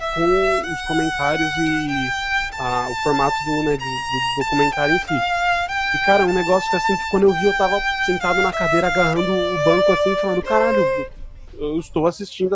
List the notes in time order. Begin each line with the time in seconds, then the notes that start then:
0.00 E5
0.63 F#5
1.87 G5
2.51 A5
3.79 A#5
4.40 A5
4.72 G5
5.07 F5
5.68 G5
6.27 A5
7.28 G5
8.20 F5
8.52 E5
8.83 F5
9.16 D5
10.45 C5